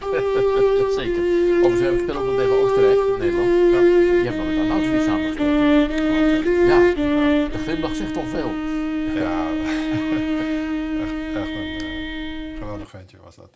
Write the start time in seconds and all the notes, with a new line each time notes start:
0.01 G4
1.04 F4
2.14 G4
3.20 F4
4.28 D#4
5.38 D4
5.89 D#4
6.43 F4
6.95 D4
7.51 D#4